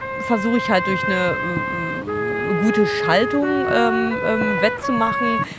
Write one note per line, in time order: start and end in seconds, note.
0.00 2.05 C5
2.07 3.42 G#4
3.42 4.10 F#4
4.10 4.78 B4
4.82 5.44 C#5